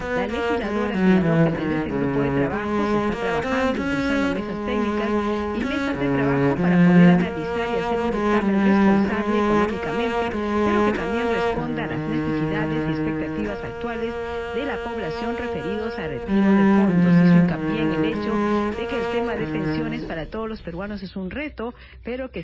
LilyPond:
\new Staff \with { instrumentName = "cello" } { \time 4/4 \tempo 4 = 96 b8 ais8 gis8 fis8 e8 dis8 cis4 | gis4 ais8 c'8 cis'4 gis4~ | gis4 cis'8 cis4 f4 ais8~ | ais4 gis8 g4 gis4 ais8~ |
ais8 gis4 ais4 dis4.~ | dis4. ais2~ ais8~ | ais2 g4 f4 | dis4 gis4 ais4 dis4 | }